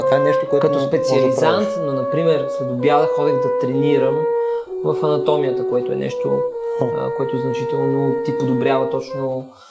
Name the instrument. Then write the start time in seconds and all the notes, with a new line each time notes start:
horn
0.00 C5
0.45 C#5
0.93 C5
1.39 C#5
2.78 B4
3.71 A#4
4.67 F#4
6.07 B4
6.52 A#4
9.07 C5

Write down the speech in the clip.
А това е нещо, което като да специализант, правиш. но, например, след обяда ходех да тренирам в анатомията, което е нещо. А, което значително ти подобрява точно